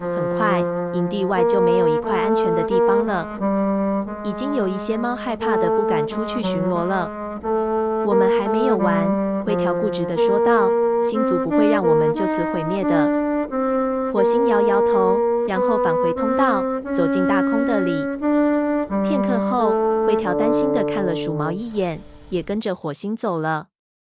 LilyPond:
\new Staff \with { instrumentName = "bassoon" } { \time 4/4 \tempo 4 = 89 f2 ais4 a4 | ais8 gis8 g4 gis2 | a4 gis8 fis8 gis4 a4 | ais8 a8 g4 f4 ais4~ |
ais8 c'8 d'8 ais8 dis'4 d'4 | c'4 ais2 b4 | c'4 cis'2 d'4 | g4 a4 d2 | }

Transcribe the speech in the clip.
很快，营地外就没有一块安全的地方了。已经有一些猫害怕的不敢出去巡逻了。我们还没有完，灰条固执的说道。星族不会让我们就此毁灭的。火星摇摇头，然后返回通道，走进大空的里。片刻后。灰条担心的看了鼠毛一眼，也跟着火星走了。